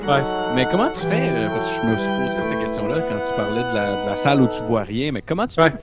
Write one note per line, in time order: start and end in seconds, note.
0.00 0.97 F#3
0.00 0.95 D#4
0.00 0.96 A4
0.00 0.97 F#5
0.96 1.46 E3
0.96 3.82 E4
0.96 1.44 G4
0.96 2.88 G5
1.45 1.91 F#3
1.45 1.93 A4
1.91 2.38 G3
1.91 4.32 B4
2.40 2.86 A3
2.86 4.77 B3
2.86 4.80 F#5
3.82 4.78 D#4
4.32 4.80 A4